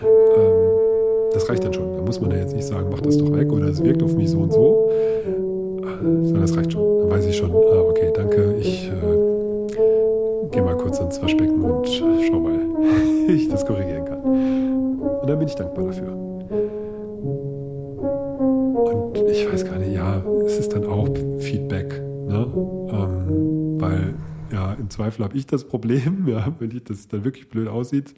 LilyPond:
\new Staff \with { instrumentName = "tuba" } { \time 4/4 \tempo 4 = 80 a2 fis4 cis4 | d4 e4 a4 fis4 | e4 gis4 a4 gis8 fis8 | gis4 a4 b8 cis'8 dis'8 b8 |
e'4 dis'4 cis'4 c'4 | cis'4 fis4 gis4 cis4 | cis'8 c'8 ais8 gis8 fis4 gis4 | cis2 fis4 dis4 | }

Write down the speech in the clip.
Ähm, das reicht dann schon. Da muss man ja jetzt nicht sagen, mach das doch weg oder es wirkt auf mich so und so, sondern das reicht schon. Dann weiß ich schon, ah, okay, danke, ich äh, gehe mal kurz ins Waschbecken und schau mal, wie ich das korrigieren kann. Und dann bin ich dankbar dafür. Und ich weiß gar nicht, ja, es ist dann auch Feedback, ne? Ähm, weil ja, im Zweifel habe ich das Problem, ja, wenn ich, das dann wirklich blöd aussieht,